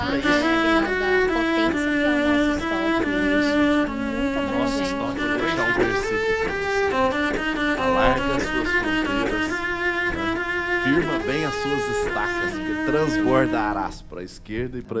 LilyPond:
\new Staff \with { instrumentName = "cello" } { \time 4/4 \tempo 4 = 139 cis'8 d'8 e'4 fis'4 e'4 | d'2 e'4 d'4~ | d'4 cis'2. | d'8 e'8 f'8 g'8 a'4 g'4 |
c'8 d'8 dis'8 d'8 c'4 cis'8 dis'8 | f'8 dis'8 cis'8 dis'8 f'4. e'8 | f'4. e'8 gis'2 | f'4 dis'2. | }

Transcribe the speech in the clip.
falar, isso. né, Agnaldo, da potência que é o nosso estoque isso. hoje, muito abrangente. O nosso estoque Vou hoje... deixar um versículo para você. Alarga as suas fronteiras, né? firma bem as suas estacas, Sim. porque transbordarás Eu... para a esquerda e para